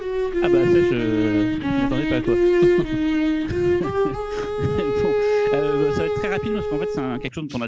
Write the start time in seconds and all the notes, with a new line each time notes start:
0.00 F#4
0.33 F4
0.97 D#4
1.61 C#4
1.91 D#4
2.25 F4
2.84 D#4
3.50 F4
3.82 G4
4.13 G#4